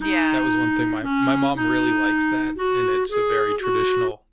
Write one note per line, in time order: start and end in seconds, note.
0.00 1.01 D#4
1.01 1.53 C#4
1.54 2.55 D#4
2.55 3.06 F#4
3.08 3.60 G#4
3.60 4.11 F#4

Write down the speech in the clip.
Yeah. That was one thing my my mom really likes that and it's a very traditional